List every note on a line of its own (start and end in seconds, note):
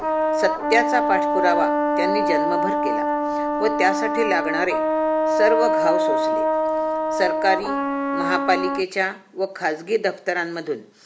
0.00 0.59 D#4
0.59 4.68 D4
4.68 7.63 D#4
7.65 8.82 C#4